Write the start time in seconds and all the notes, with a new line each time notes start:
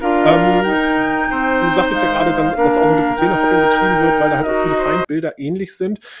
0.00 D4 F4 A#4 F5
0.62 D#4 G5
1.30 C4 C5
1.90 G#3 F5
2.55 A#3 D4 A#4
3.16 D#3 D#4 G5
4.41 D#4 F#4 D#5
4.77 C5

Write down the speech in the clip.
Ähm, du sagtest ja gerade dann, dass auch so ein bisschen Szenehopping betrieben wird, weil da halt auch viele Feindbilder ähnlich sind.